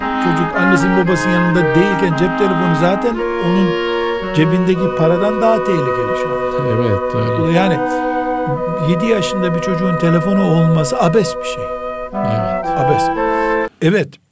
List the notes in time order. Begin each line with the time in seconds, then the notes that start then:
0.00 G#3 C4 D#4 G#4
0.49 C#3 C#4 F4
0.78 G4 A#4
1.04 G#2 D#4 G#4 C5
1.54 D#3 G4 A#4
1.87 C#4
2.09 G#3 C4 D#4 G#4
3.12 A#3 F4 A#4 C#5
4.19 F#3 F#4
4.72 B3 B4 D#5
7.51 D#4 F#5
8.55 F#4 D#5
12.10 G3 B3 E5
12.36 F#3
12.62 E3 E4 G5
13.14 A3 A4 C5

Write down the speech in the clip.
çocuk annesinin babasının yanında değilken cep telefonu zaten onun cebindeki paradan daha tehlikeli şu anda. Evet doğru. Yani 7 yaşında bir çocuğun telefonu olması abes bir şey. Evet. Abes. Evet